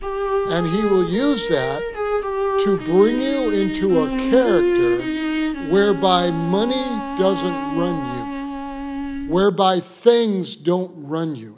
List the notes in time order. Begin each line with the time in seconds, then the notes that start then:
0.02 G4
0.56 G#4
1.13 A#4
1.94 G#4
2.22 G4
2.80 D#4
3.89 C4
4.44 F4
4.99 D#4
5.54 C#4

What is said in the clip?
And He will use that to bring you into a character whereby money doesn't run you, whereby things don't run you.